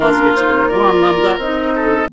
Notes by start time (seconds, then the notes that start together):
0.00 A#3 D4 F4 A#4
0.35 D#4 C5
0.68 F4 A#4 D5
1.37 C4 D#4 D#5
1.75 A4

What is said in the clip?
vazgeçerler. Bu anlamda e,